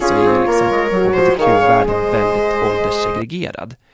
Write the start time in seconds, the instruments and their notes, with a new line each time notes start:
0.00 bassoon C#4, horn F4, viola G#4, flute C#5
0.25 bassoon C4
0.46 bassoon A#3, viola A#4
0.70 bassoon G#3
0.90 bassoon F#3, horn F#4
1.13 bassoon F3, viola C5
1.36 bassoon D#3, horn G#4, viola C#5, flute F5
1.60 bassoon C#3
1.86 bassoon G#3, viola C5, flute D#5